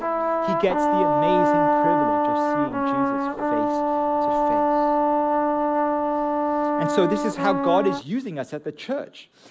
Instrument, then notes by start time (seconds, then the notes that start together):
trombone
0.00 E4
0.72 D4
2.70 C#4
3.39 D4
7.35 C#4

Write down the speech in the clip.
he gets the amazing privilege of seeing Jesus face to face. And so, this is how God is using us at the church.